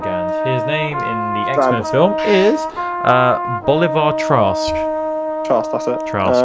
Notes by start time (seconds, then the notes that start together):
0.00 D#4
0.92 F4
1.81 D#4
2.76 F4
3.62 D#4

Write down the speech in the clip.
gand. His name in the X Men film is uh, Bolivar Trask. Trask, that's it. Trask.